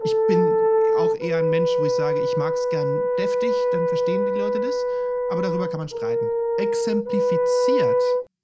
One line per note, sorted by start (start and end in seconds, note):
0.00 1.18 A4
1.20 5.90 B4
5.91 7.05 A#4
7.05 8.23 B4